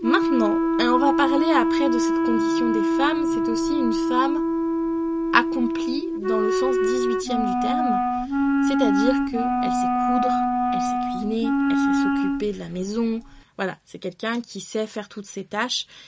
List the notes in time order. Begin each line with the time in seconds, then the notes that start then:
0.00 E4
6.21 F#4
7.23 B3
8.27 C#4
9.29 B3
11.39 C#4